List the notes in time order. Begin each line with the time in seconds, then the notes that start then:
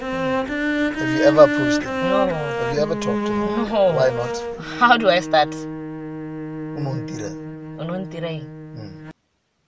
0.00 C4
0.48 D4
0.94 D#4
1.36 D4
1.84 C4
2.30 A#3
2.76 G#3
3.68 A#3
4.59 D#3